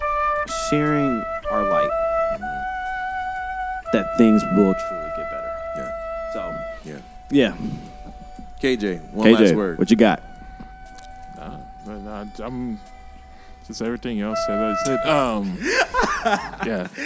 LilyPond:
\new Staff \with { instrumentName = "flute" } { \time 4/4 \tempo 4 = 126 d''4 e''2 d''4 | e''4 fis''2. | e''1~ | e''2~ e''16 fis''4.~ fis''16~ |
fis''1~ | fis''1~ | fis''1~ | fis''2 e''2 | }